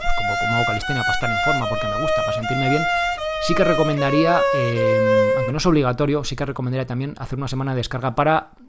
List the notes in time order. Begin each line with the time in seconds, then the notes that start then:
0.00 F5
0.82 F#5
1.21 F5
1.61 D#5
2.42 F5
3.17 D#5
3.97 C#5
4.75 C5